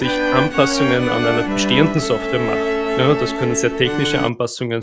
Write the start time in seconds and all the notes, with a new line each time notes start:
0.00 B3 D4 B4 G5
0.50 A#3 C#4 C#5 F#5
0.76 G5
0.95 B3 D4 D5 F#5
1.20 A3
1.46 G3 B4 E5
1.98 A3 C#4 A4
3.81 D3 D4 F#5
4.09 C#4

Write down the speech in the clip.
ich Anpassungen an einer bestehenden Software mache. Ja, das können sehr technische Anpassungen